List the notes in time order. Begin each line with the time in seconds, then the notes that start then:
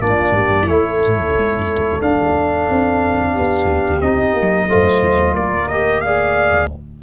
0.00 A#3 D4 F4 D5
0.33 G4
0.66 A3 E4 A4 C#5
2.01 D4 F5
2.69 C4
3.32 B3 G4
4.01 C4 D#4 D#5
4.33 A#3
4.68 A3 F4 C5
5.34 A#3 A#4 D5
5.67 G4 D#5
6.00 G#4 D5 F5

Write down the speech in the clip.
でなんかそれがもう全部いいところを、えー、受け継いでいる新しい人類みたいなもの。